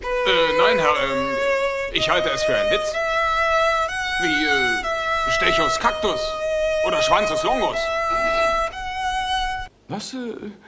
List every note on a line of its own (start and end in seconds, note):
0.02 0.94 B4
0.94 1.91 C#5
1.97 2.93 D#5
2.93 3.88 E5
3.88 4.83 F#5
4.83 5.80 E5
5.82 7.72 D#5
7.72 8.69 E5
8.72 9.68 F#5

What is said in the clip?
Äh, nein, Herr. Ähm, ich halte es für einen Witz. Wie, äh, Stechus cactus oder Schwanzus longus. Was, äh,